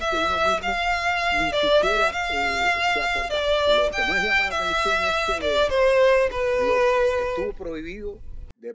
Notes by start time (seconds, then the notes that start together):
0.00 E5
0.62 F5
1.52 D5
1.82 E5
2.12 F5
3.29 D5
3.92 G5
4.50 E5
5.41 D5
5.69 C5
6.31 B4